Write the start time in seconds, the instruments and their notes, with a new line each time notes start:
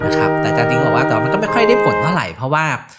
0.00 tuba D#3, trombone D#4, horn G4, trumpet A#4
1.44 tuba G#3, horn G#4, trumpet C5